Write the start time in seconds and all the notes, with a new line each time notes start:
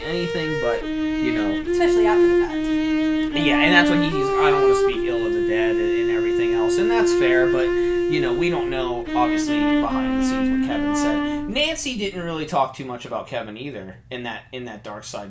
0.00 A#4
0.81 D#4
1.66 F4
2.48 D#4
3.32 D4
4.11 G4
4.94 F4
9.06 D#4
9.46 D4
9.87 C4
10.69 D4